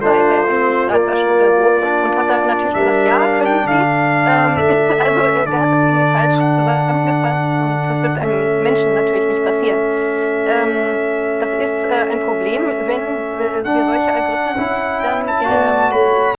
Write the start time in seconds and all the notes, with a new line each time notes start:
0.00 A3 D4 F4 C5
0.48 C4
0.90 A#3 D5
1.83 D4
2.73 G3 A#4 E5
3.19 F5
3.44 G5
3.65 D3 A4 F5
4.55 A3 E5
5.03 C#4
5.45 D3 D4 D5
6.39 F#5
8.20 A3 C#4 E5
13.64 D4 F#5
14.57 C#4 E4
15.00 G5
15.27 A5
15.44 B3 F#4 D5
15.91 A3 C#5 B5